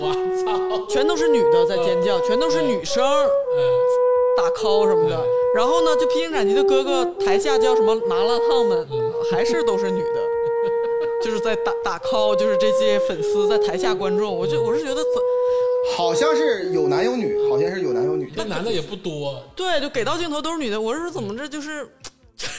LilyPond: \new Staff \with { instrumentName = "horn" } { \time 4/4 \tempo 4 = 105 fis'4. gis'8 ais'4 b'4~ | b'4 cis''4 b'2 | a'4 b'2 g'4 | f'8 g'8 a'4 ais'4. a'8 |
ais'1~ | ais'4 c''2 gis'4 | fis'8 gis'8 ais'4 b'2 | ais'4 fis'4 gis'4 fis'4 | }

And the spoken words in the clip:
操，全都是女的在尖叫，全都是女生呃，打 call 什么的哎。然后呢，就披荆斩棘的哥哥台下叫什么麻辣烫们，还是都是女的，就是在打打 call，就是这些粉丝在台下观众，我就我是觉得怎 好像是有男有女，好像是有男有女。那男的也不多，对，就给到镜头都是女的，我是说怎么着就是。